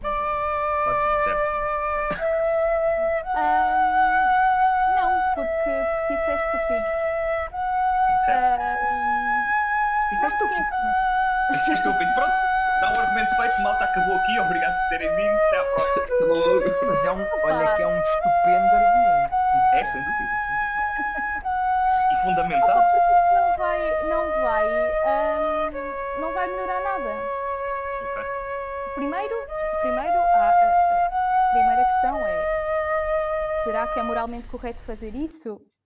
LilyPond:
\new Staff \with { instrumentName = "flute" } { \time 4/4 \tempo 4 = 56 d''2 e''4 fis''4~ | fis''4 e''2 fis''4 | gis''2 fis''2~ | fis''2 dis''8 cis''8 b'8 cis''8 |
dis''4 f''4 fis''8 gis''4. | fis''4 f''4 dis''2 | cis''2.~ cis''8 dis''8 | f''4 fis''4 dis''2 | }